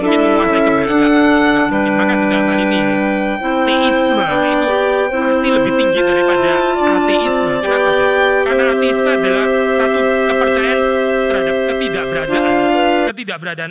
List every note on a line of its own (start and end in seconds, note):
0.00 0.42 D4
0.00 0.88 E4
0.00 1.70 A4
0.00 0.86 E5
0.44 0.86 C#4
0.86 1.69 D4
0.86 3.40 D4
0.86 1.71 F#5
1.69 3.38 G3
1.69 3.39 B4
1.69 5.95 G5
3.40 4.26 C4
3.40 4.24 E4
3.40 4.24 C5
4.26 5.10 B3
4.26 4.67 D4
4.26 5.08 D5
4.67 5.09 G4
5.08 5.94 C4
5.08 5.93 E4
5.08 6.74 C5
5.93 7.61 F4
5.93 6.35 F4
5.93 7.62 A5
6.35 6.77 E4
6.74 7.22 D4
6.74 8.43 D5
7.23 7.64 C4
7.61 8.46 B3
7.61 12.26 G4
7.61 8.46 G5
8.46 12.26 C4
8.46 12.71 C5
8.46 12.27 E5
12.26 13.10 D4
12.26 13.10 F4
12.26 13.10 F5
12.73 13.10 B4